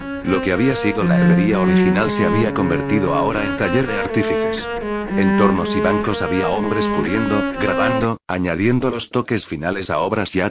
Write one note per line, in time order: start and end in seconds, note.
0.00 0.25 C#4
0.25 0.50 C4
0.51 1.00 A#3
1.00 1.49 F3
1.50 1.99 F#3
1.99 2.46 G#3
2.46 3.33 C#3
3.36 3.60 C#4
3.62 3.84 C4
3.84 4.08 A#3
4.08 4.58 A3
4.59 4.81 A#3
4.81 5.06 G#3
5.10 5.56 G3
5.56 6.05 G#3
6.06 6.55 A#3
6.56 7.05 G#3
7.06 7.54 C#4
7.54 8.04 C4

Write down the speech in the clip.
Lo que había sido la herrería original se había convertido ahora en taller de artífices. En tornos y bancos había hombres puliendo, grabando, añadiendo los toques finales a obras ya